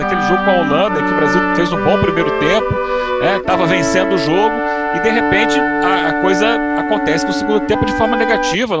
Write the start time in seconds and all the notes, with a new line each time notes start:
0.00 G3 B3 G4 D5
0.42 C4
0.86 F#3 D4 A4
1.70 G3 G4 B4
2.13 A3 C5
2.57 B3 B4
3.01 F#4
3.43 C#4 E4 A4 E5
4.28 D4 F#5
5.16 D3
6.00 D4
6.84 C#4
7.70 B3 B4 G5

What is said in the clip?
aquele jogo com a Holanda, em que o Brasil fez um bom primeiro tempo, estava né, vencendo o jogo, e de repente a, a, coisa acontece no segundo tempo de forma negativa,